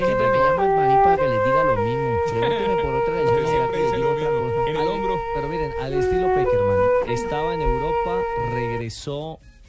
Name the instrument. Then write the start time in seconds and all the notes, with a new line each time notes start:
flute
0.00 C5
0.57 G4
1.17 C5
1.75 A#4
5.87 F#4
6.44 B4
7.06 A#4